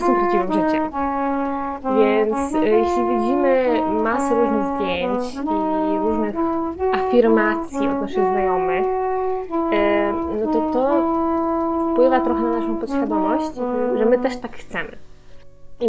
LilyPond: \new Staff \with { instrumentName = "saxophone" } { \time 4/4 \tempo 4 = 133 f'4 dis'4 cis'2 | c'4 cis'8 dis'8 f'2 | dis'4 cis'2 b8. cis'16 | dis'2 e'4 fis'4 |
e'4 cis'4 fis'2~ | fis'4 e'2 dis'4 | e'1~ | e'8 cis'8 dis'4 b2 | }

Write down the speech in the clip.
są prawdziwym życiem. Więc y, jeśli widzimy masę różnych zdjęć i różnych afirmacji od naszych znajomych, y, no to to wpływa trochę na naszą podświadomość, Mhm. że my też tak chcemy. I